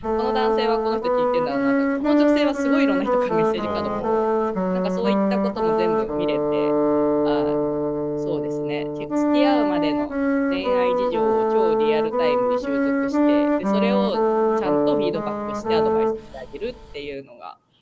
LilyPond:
\new Staff \with { instrumentName = "bassoon" } { \time 4/4 \tempo 4 = 119 a2 b4 cis'4 | d'4 cis'4 b8 a8 gis4 | a4 fis4 g4 a4 | d1~ |
d2 d'2 | cis'4 b4 a2 | b4 cis'4 d'4 g4 | a4 d4 gis4 a4 | }